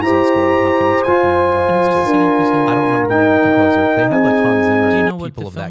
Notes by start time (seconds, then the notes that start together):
0.00 E4 G4 C5 A#5
1.03 F4 G#5
2.05 D4 A#4
3.09 D#4 G5
4.10 C4 G#4 G#5